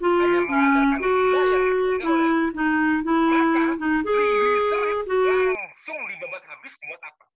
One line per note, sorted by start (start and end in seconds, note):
0.00 0.46 F4
0.46 0.97 C#4
0.99 2.01 F#4
2.01 2.52 E4
2.53 3.03 D#4
3.03 3.77 E4
3.77 4.03 D#4
4.03 5.05 G#4
5.06 5.55 F#4